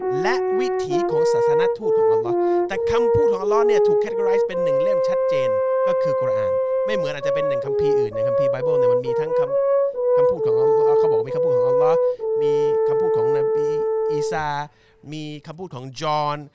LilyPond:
\new Staff \with { instrumentName = "horn" } { \time 4/4 \tempo 4 = 133 fis'2 f'8 ais'4. | a'4 f'4 ais'4. gis'8~ | gis'4 ais'4 c''2~ | c''1 |
cis''4 gis'4 cis''4 b'4 | ais'8 b'8 cis''4 b'4 a'4~ | a'4 b'2 a'4~ | a'1 | }